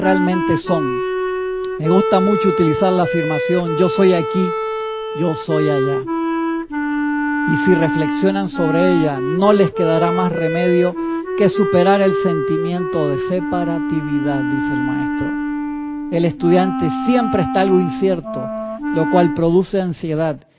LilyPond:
\new Staff \with { instrumentName = "clarinet" } { \time 4/4 \tempo 4 = 99 d'8 e'8 fis'2 a'4~ | a'4 b'4 a'2~ | a'4 g'4 e'4 d'4~ | d'2 cis'4 fis'8 g'8 |
a'4 b'4 e'8 fis'8 g'4~ | g'4 fis'4 d'2~ | d'2. c'4~ | c'2 a4 d'4 | }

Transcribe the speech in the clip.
realmente son. Me gusta mucho utilizar la afirmación yo soy aquí, yo soy allá y si reflexionan sobre ella, no les quedará más remedio que superar el sentimiento de separatividad, dice el maestro. El estudiante siempre está algo incierto, lo cual produce ansiedad